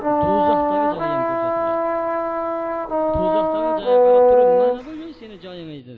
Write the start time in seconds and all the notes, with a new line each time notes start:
0.00 D4
0.98 E4
2.88 D#4
3.82 B3